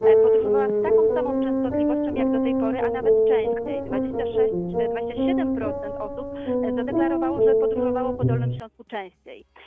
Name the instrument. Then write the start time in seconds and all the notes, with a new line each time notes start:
tuba
0.01 A3
0.43 G#3
0.87 A3
1.09 B3
1.27 C4
1.70 D4
2.15 C4
2.79 A#3
3.03 A3
3.44 A#3
3.65 C#4
3.90 C4
4.13 A#3
4.32 A3
4.51 F3
4.73 A#3
5.16 C4
5.61 C#4
6.46 B3
6.92 E4
7.36 A3
7.75 B3
8.21 B2